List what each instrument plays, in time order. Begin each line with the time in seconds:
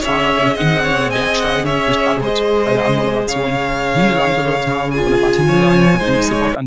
0.00 cello C#4, viola G#4, violin C#5 E5
0.53 cello C4, violin D#5 F#5
0.83 violin C#5
1.10 violin D#5 G#5
1.38 violin F#5
1.64 cello C#4, violin C#5 E5
2.20 cello G#3, violin C5 D#5
3.27 cello C#3, violin C#5 F5
4.90 viola F4, violin G#4 G#5
5.46 cello F3, violin C#5
5.98 cello G#3, viola D#4, violin C5
6.30 violin C#5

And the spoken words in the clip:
Fahrrad oder Inline oder Bergsteigen, wo ich gerade heute bei der Anmoderation Hindelang gehört habe oder Bad Hindelang. Da denke ich sofort an